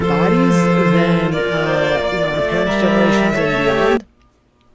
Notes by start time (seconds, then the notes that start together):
0.00 F3 F4 A4 C5
1.31 A#3 A#4 D5
1.65 C5
2.00 D5
2.37 A3
2.65 G3 A#4 E5
3.33 A3 A4 C#5
3.68 G4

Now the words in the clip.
bodies than uh, you know our parents' generations and beyond.